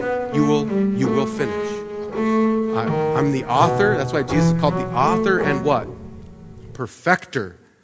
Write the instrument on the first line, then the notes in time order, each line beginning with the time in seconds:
double bass
0.00 B3
0.32 A3
0.68 G3
1.06 A3
1.38 G#3
2.16 A3
2.88 D#3
3.58 B2
4.32 E3
4.68 F#3
5.03 A3
5.41 F#3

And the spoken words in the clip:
You will, you will finish. I, I'm the author. That's why Jesus is called the author and what? Perfecter